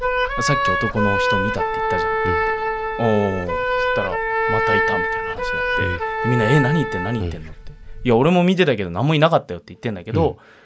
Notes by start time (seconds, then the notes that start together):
0.00 B4
0.28 C#5
0.95 B4
1.58 A4
3.47 B4
4.10 A4
5.37 B4
5.99 A4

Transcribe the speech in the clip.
さっき男の人見たって言ったじゃんって言って、おおって言ったらまたいたみたいな話になって、えでみんな「え何言ってん何言ってんの?」って「いや俺も見てたけど何もいなかったよ」って言ってんだけど、